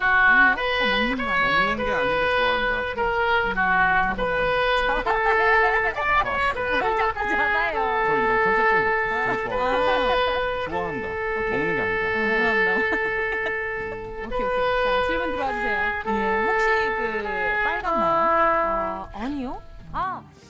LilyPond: \new Staff \with { instrumentName = "oboe" } { \time 4/4 \tempo 4 = 101 fis'4 b'4 cis''4 b'4~ | b'4 ais'4 fis'4 b'4~ | b'8 a'4. d''8 cis''8 b'8 a'8 | gis'4 a'2. |
b'2 a'2~ | a'1 | b'2 gis'4 a'4~ | a'4 gis'4 e'2 | }